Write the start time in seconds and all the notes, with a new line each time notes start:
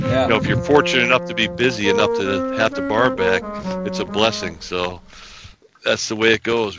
0.00 C4
0.43 F3
1.82 A#3
2.23 C4
2.70 C#4
2.93 C4
3.17 A#3
3.40 G#3
3.63 F#3
4.06 G#3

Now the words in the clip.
Yeah. You know, if you're fortunate enough to be busy enough to have to bar back, it's a blessing. So that's the way it goes.